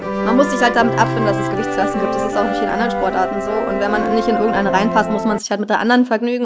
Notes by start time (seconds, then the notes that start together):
0.00 G3 G4 B4 D5
0.36 F4
0.77 C3 E4 G4 C5
1.54 B3 D4 D5
1.92 A3 C4
2.30 B3 D4 F5
2.69 G3 B3
3.09 C4 E5
3.45 A#3
3.84 A3 F4 F5
4.64 F3 C5 E5
5.03 A4